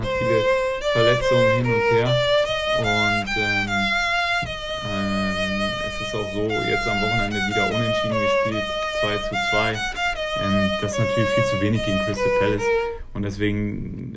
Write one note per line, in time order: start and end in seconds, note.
0.03 0.81 C5
0.81 1.20 D5
1.20 1.61 C5
1.64 2.04 A#4
2.05 2.45 D5
2.45 2.83 D#5
2.83 3.24 F5
3.26 3.67 G5
3.67 4.45 F5
4.45 6.48 D#5
6.49 7.30 F5
7.30 7.51 F#5
7.51 7.70 F5
7.70 8.11 D#5
8.11 8.51 C#5
8.51 9.32 D#5
9.32 9.72 F5
9.74 9.94 F#5
9.95 10.15 F5
10.15 10.92 D#5
10.92 11.73 C#5
11.74 12.15 D#5
12.15 12.56 B4
12.57 12.98 A#4